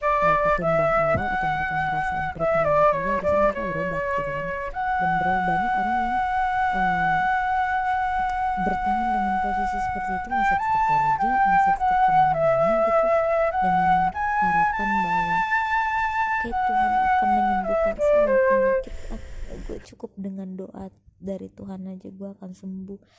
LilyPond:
\new Staff \with { instrumentName = "flute" } { \time 4/4 \tempo 4 = 102 d''4 e''4 fis''2 | e''8 d''8 cis''8 d''8 cis''2 | fis''1~ | fis''1~ |
fis''4. g''8 a''4 g''4 | fis''4 e''2 fis''4 | gis''4 a''2. | fis''2 e''8 d''8 c''4 | }